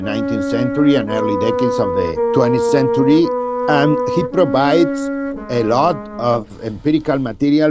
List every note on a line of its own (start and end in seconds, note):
0.00 1.06 C#4
1.06 2.13 B3
2.14 3.21 A#3
3.21 4.28 B3
4.30 5.35 C#4
5.35 6.42 G#3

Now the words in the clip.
19th century and early decades of the 20th century. And he provides a lot of empirical material,